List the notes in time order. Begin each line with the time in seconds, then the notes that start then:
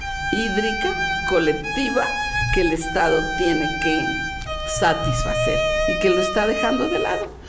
0.00 G5
1.63 G#5
2.80 G5
4.46 D#5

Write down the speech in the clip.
hídrica colectiva que el Estado tiene que satisfacer y que lo está dejando de lado.